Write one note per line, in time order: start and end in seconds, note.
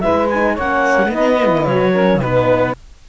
0.00 0.57 G#3
0.00 0.30 E4
0.00 0.53 B4
0.00 0.27 E5
0.29 0.58 D#4
0.29 0.56 G#5
0.53 1.07 A#3
0.53 1.09 C#4
0.53 1.08 C#5
0.53 1.12 F#5
1.07 1.62 B3
1.07 1.36 D#4
1.07 1.65 D#5
1.13 1.92 B4
1.42 1.68 E4
1.65 2.21 F#3
1.65 1.93 F#4
1.65 2.19 C#5
1.92 2.20 C#4
1.92 2.19 A#4
2.19 2.74 B3
2.19 2.74 D#4
2.19 2.74 B4